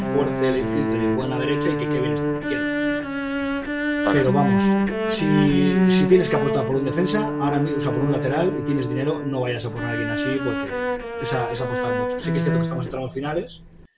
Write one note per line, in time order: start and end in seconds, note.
0.00 0.58 C3
0.58 1.19 A2
1.21 2.42 D3
2.42 3.03 D4
3.03 3.64 C#4
3.65 4.26 D4
4.26 4.87 G3
4.90 5.18 A3
5.18 5.49 G3
5.50 6.09 F#3
6.09 6.71 A3
6.71 9.77 D3
9.77 10.37 D4
10.37 10.68 C#4
10.69 11.00 B3
11.00 11.57 A#3
11.57 12.19 B3
12.24 12.85 E3